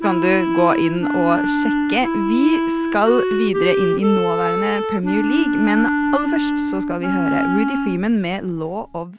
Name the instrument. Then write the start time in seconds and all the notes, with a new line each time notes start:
clarinet
0.00 E4
0.99 D4
2.01 E4
3.02 F#4
3.51 G4
4.00 A4
5.03 D4
6.99 C#4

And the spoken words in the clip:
kan du gå inn og sjekke. Vi skal videre inn i nåværende Premier League, men aller først så skal vi høre Rudy Freeman med 'Law of